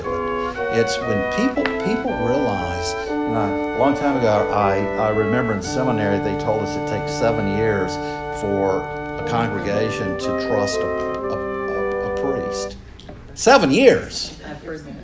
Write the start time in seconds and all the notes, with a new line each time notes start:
0.00 B3 F4 G#4 C#5
0.54 A#3 F#4 C#5 F#5
1.01 B3 B4 D#5
1.55 C4 E4 A4 E5
1.80 F#5
2.05 B3 D4 B4 G5
2.56 C#4 E4 A4
3.06 D4 F#5
3.82 C#4
4.08 B3 B4
4.33 A3
4.59 G3 E5
5.10 A3 C#4 A4
5.63 D3 D4 F#5
9.20 A#3
9.70 B3 G4 D5
10.18 C4 D#5
10.46 B3
10.69 A3 C4 F#4
11.18 G3 G4 D5
11.71 B3